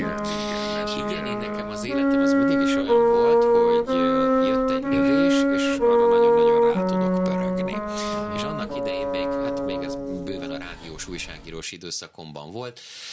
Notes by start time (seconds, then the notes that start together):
0.00 G#3
1.87 C#4
2.86 A#3
3.85 C4
4.81 C#4
5.79 A#3
6.73 F#3
7.70 G#3
8.67 C#3